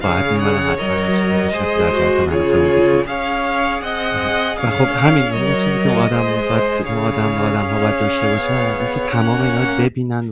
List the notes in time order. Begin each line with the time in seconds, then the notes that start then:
0.00 C#3 G#4 C#5 F5
0.39 F#5
0.77 F#3 A#4 D#5
1.51 G#3 G#4 C5
1.91 F#4
2.28 C#3 F4 G#4 C#5
3.05 C#4 G#4 C#5 F5
3.81 C4 D#5 F#5
4.56 C#4 C#5 F5
5.31 F#3 A#4 D#5
6.09 G#3 G#4 C5
6.83 C#3 C#5 F5
7.61 C#4
8.36 B3
9.11 A#3 C#4 F#5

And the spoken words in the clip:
باید میومدم حتما یه چیز میذاشتم که در جهت منافع اون business. و خب همین یعنی اون چیزی که اون آدم باید اون آدم آدم ها باید داشته باشن اینکه تمام اینا رو ببینن